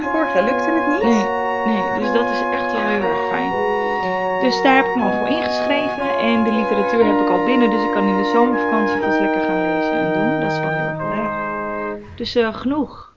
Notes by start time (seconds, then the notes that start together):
0.00 C#4 F4 C#5 G#5
0.48 B3
1.00 A#3 F#4 A#5
2.00 B3 F4 G#5
3.00 A#3 F#4 A#5
3.49 G#3 B4
3.99 F#3 C#5
4.47 A#4
4.98 B3 D#5 G#5
5.98 C#4 F4 C#5
6.51 B4
7.00 D4 A#4 A#5
8.51 G#5
9.01 D#4 G5
10.01 D#3
10.98 G#3 G#4 C5